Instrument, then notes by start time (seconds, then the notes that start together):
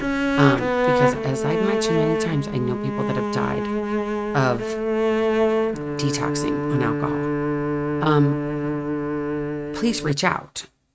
cello
0.00 C#4
0.58 B3
1.13 A3
2.30 G#3
4.58 A3
5.73 D3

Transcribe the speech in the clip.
Um, because as I've mentioned many times, I know people that have died of detoxing on alcohol. Um, please reach out